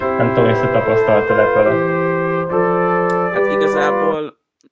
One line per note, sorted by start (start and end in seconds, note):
0.00 0.42 C4
0.00 1.25 E4
0.00 0.82 G4
0.00 2.48 C5
0.44 0.84 B3
0.82 1.66 A3
0.82 1.24 A4
1.26 1.64 F4
1.26 1.67 B4
1.64 2.49 E3
1.64 2.47 G4
1.64 3.32 C5
2.49 3.33 F3
2.49 3.32 A4
2.49 4.15 D5
3.32 4.15 G3
3.32 3.73 G4
3.32 4.15 B4
3.73 4.15 F4